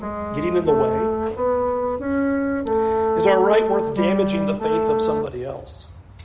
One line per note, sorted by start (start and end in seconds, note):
0.00 0.64 G#3
0.64 1.30 A3
1.35 1.99 B3
1.99 2.64 C#4
2.64 3.95 A3
3.95 4.58 G3
4.58 5.24 A3